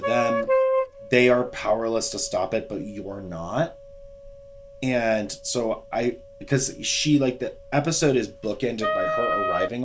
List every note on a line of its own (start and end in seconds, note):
0.00 0.44 C#5
0.46 0.86 C5
0.86 8.80 C#5
8.80 9.68 D#5